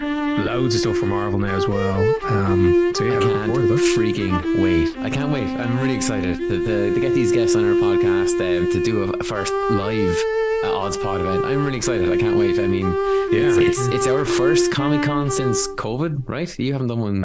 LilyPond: \new Staff \with { instrumentName = "viola" } { \time 4/4 \tempo 4 = 122 d'4 f'2 g'8 ais'8 | a'8 g'8 f'4 g'4 f'4~ | f'8 e'16 d'16 e'4 c'2~ | c'4 f'2.~ |
f'2. g'4 | a'2 g'2 | f'2 g'4 f'4 | g'4 f'4 d'4 g'4 | }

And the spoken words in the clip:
loads of stuff for Marvel now as well. Um, so yeah, I can't forward to that. freaking wait. I can't wait. I'm really excited to, to, to get these guests on our podcast um, to do a, a first live uh, odds pod event. I'm really excited. I can't wait. I mean, Yeah, it's it's, it's our first Comic Con since COVID, right? You haven't done one.